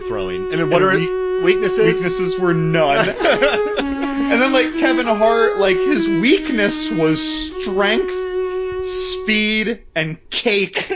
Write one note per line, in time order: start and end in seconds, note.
0.00 3.12 F#4
3.18 3.78 G#4
3.78 4.39 C#4
4.39 4.70 D#4
4.73 5.04 E4
5.04 5.65 G#4
5.65 5.95 F#4
5.95 6.24 E4
6.24 7.49 D#4
7.51 9.39 F#4